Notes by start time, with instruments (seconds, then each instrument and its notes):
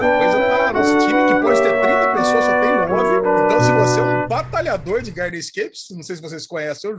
0.00 tuba B3, trombone D4, horn B4, trumpet G5
0.35 tuba C#4, trombone E4
0.73 tuba D4, trombone F#4, horn A4, trumpet F#5
1.09 horn B4
1.41 tuba A#3, trombone G4, horn C#5, trumpet E5
1.81 trombone F#4
2.15 tuba B3, horn B4, trumpet D5
2.87 tuba F#3, trombone E4, horn A#4, trumpet C#5
3.23 trombone D4, trumpet B4
3.57 tuba B2, horn F#4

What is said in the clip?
A coisa tá. Nosso time, que pode ter 30 pessoas, só tem 9. Então, se você é um batalhador de Garden Escapes, não sei se vocês conhecem o